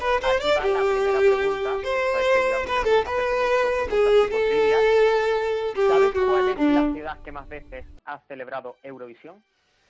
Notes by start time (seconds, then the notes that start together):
0.00 B4
0.21 C5
0.40 D5
0.62 G4
1.84 C5
2.67 B4
2.84 A4
3.05 B4
3.90 G#4
4.30 A4
5.75 G4
6.15 F#4
6.56 D4